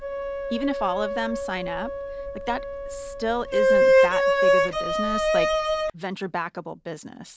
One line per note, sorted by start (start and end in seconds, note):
0.00 3.51 C#5
3.51 4.10 C5
4.11 4.70 C#5
4.72 5.90 D#5